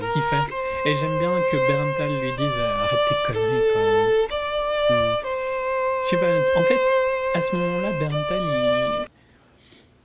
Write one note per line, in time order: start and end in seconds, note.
0.00 0.48 A#4
0.50 2.37 C5
2.37 3.32 D5
3.33 4.29 A4
4.30 5.23 D5
5.23 8.08 C5
8.11 9.06 D5